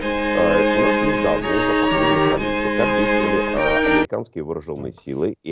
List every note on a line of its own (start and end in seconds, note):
0.00 1.44 G#3
0.00 1.42 D#4
0.00 1.41 C5
0.00 1.42 G#5
1.41 1.91 D#4
1.41 1.89 G#4
1.41 2.37 C#5
1.41 2.37 A#5
1.90 2.37 D#3
1.90 2.37 G4
2.37 3.56 G#3
2.37 3.80 D#4
2.37 3.58 C5
2.37 3.56 G#5
3.57 4.05 D#4
3.57 4.05 A#4
3.57 4.05 G5
3.82 4.05 D4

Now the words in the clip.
Э, у нас есть данные за последнее столетие, как действовали э, американские вооруженные силы и